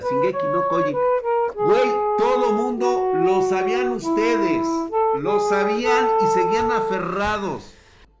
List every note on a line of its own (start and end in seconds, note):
0.00 0.31 B4
0.31 0.90 C#5
0.90 1.21 B4
1.21 1.51 A#4
1.53 2.75 G#4
2.75 3.97 F#4
3.98 4.89 E4
4.89 5.20 A4
5.20 5.81 G#4
5.81 7.03 A4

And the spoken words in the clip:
Shingeki no Kojin. Güey, todo mundo lo sabían ustedes. Lo sabían y seguían aferrados.